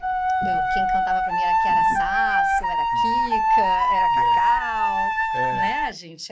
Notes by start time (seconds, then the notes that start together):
0.00 F#5
1.29 A5
1.95 G5
2.62 A#5
3.29 A5
3.62 A#5
3.78 B5
3.94 A#5
4.59 A5